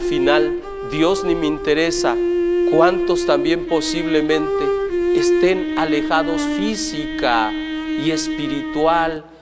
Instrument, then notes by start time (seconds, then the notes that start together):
viola
0.00 F4
0.63 G4
1.85 F4
3.67 D#4
4.29 G4
4.89 F4
5.51 D#4
6.12 D4
6.72 D#4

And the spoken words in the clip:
final Dios ni me interesa, cuántos también posiblemente estén alejados física y espiritual